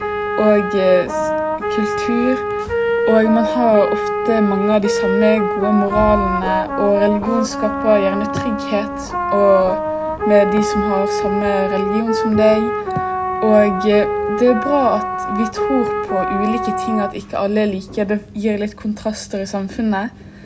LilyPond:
\new Staff \with { instrumentName = "trombone" } { \time 4/4 \tempo 4 = 112 gis'2 dis'4 gis'4~ | gis'4 ais'4 dis'4 gis'4~ | gis'4 ais'4 gis'8 fis'8 f'4 | dis'8 cis'8 dis'8 c'8 cis'2~ |
cis'4 f'4 dis'4 gis'4~ | gis'2~ gis'8 a'8 gis'4 | fis'2 gis'4 fis'4~ | fis'4 gis'4 fis'2 | }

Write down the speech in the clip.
og uh, kultur. Og man har ofte mange av de samme gode moralene, og religion skaper gjerne trygghet med de som har samme religion som deg. Og uh, det er bra at vi tror på ulike ting, at ikke alle er like. Det gir litt kontraster i samfunnet.